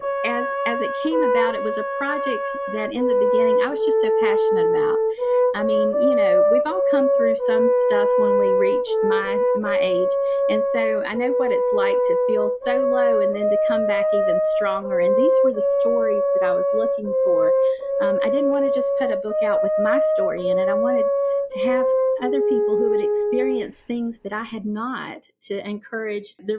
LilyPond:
\new Staff \with { instrumentName = "horn" } { \time 4/4 \tempo 4 = 81 cis''4. b'8 cis''2 | b'4 a'2 b'8 cis''8 | d''4 cis''4 b'2 | a'8 b'8 cis''2 b'4~ |
b'4 cis''4 dis''2 | c''4 cis''2 c''4 | cis''2 dis''4. cis''8~ | cis''4 c''4 gis'2 | }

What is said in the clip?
as as it came about, it was a project that in the beginning I was just so passionate about. I mean, you know, we've all come through some stuff when we reach my my age, and so I know what it's like to feel so low and then to come back even stronger. And these were the stories that I was looking for. Um, I didn't want to just put a book out with my story in it. I wanted to have other people who would experience things that I had not to encourage the